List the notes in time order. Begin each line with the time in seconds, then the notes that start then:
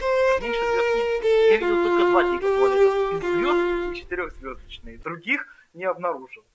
0.00 C5
0.41 A#4
1.22 A4
1.61 F4
2.41 G4
3.21 F4